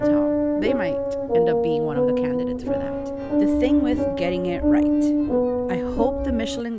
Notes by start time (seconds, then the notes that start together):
0.00 D4
0.65 C#4
1.29 A#3
1.94 B3
2.66 C#4
3.29 D4
3.97 C#4
4.61 D4
5.29 B3
5.96 C#4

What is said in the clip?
tell. They might end up being one of the candidates for that. The thing with getting it right. I hope the Michelin